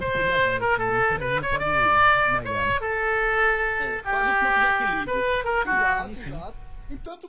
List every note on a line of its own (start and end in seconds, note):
0.00 0.60 C5
0.60 0.78 A#4
0.78 1.19 A4
1.20 1.40 B4
1.42 1.59 C#5
1.59 2.40 D5
2.44 2.80 C#5
2.80 4.02 A4
4.04 5.06 G4
5.07 5.44 B4
5.44 5.64 A#4
5.65 6.06 F#4